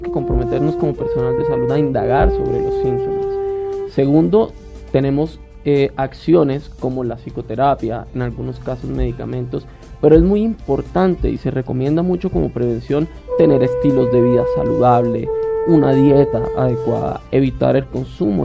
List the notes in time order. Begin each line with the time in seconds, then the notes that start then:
0.00 F4
0.97 A#4
1.95 G4
3.92 A4
13.27 B4
15.24 A4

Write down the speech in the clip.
que comprometernos como personal de salud a indagar sobre los síntomas. Segundo, tenemos eh, acciones como la psicoterapia, en algunos casos medicamentos, pero es muy importante y se recomienda mucho como prevención tener estilos de vida saludable, una dieta adecuada, evitar el consumo